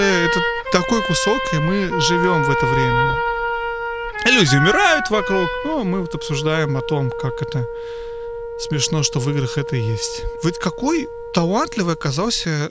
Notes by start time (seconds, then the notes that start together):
0.00 A#4
0.65 C5
1.90 A#4
4.13 G#4
4.45 F#4
5.12 B4
5.75 A#4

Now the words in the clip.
это такой кусок, и мы живем в это время. Люди умирают вокруг, но мы вот обсуждаем о том, как это смешно, что в играх это есть. Вот какой талантливый оказался